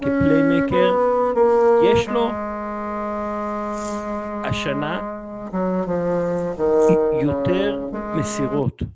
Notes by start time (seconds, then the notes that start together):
0.00 C#4
0.70 B3
1.34 A#3
2.06 G#3
5.51 F#3
5.86 F3
6.56 D#3
7.24 C#3
7.92 G#3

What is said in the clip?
כפליימקר, יש לו השנה יותר מסירות